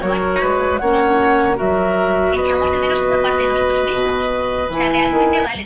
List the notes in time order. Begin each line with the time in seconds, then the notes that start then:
0.00 F#3 F#4 A#4 C#5
0.41 G#3 B4
0.77 A#3 C#4 C#5 F#5
1.55 F#3 F#4 A#4 E5
2.33 B3 B4 D#5
3.93 B2
4.68 E3 E4 G#5
5.10 D#3